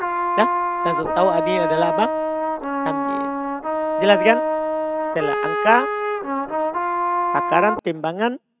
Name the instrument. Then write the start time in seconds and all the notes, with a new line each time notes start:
trombone
0.00 F4
1.06 D#4
2.61 C#4
3.63 D#4
5.18 G#4
6.22 C#4
6.48 D#4
6.73 F4